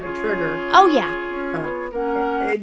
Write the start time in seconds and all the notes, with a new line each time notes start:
0.00 C#3 F4 G#4 C#5
1.29 C#4
1.61 B3
1.91 A#3 C#4 A#4 F#5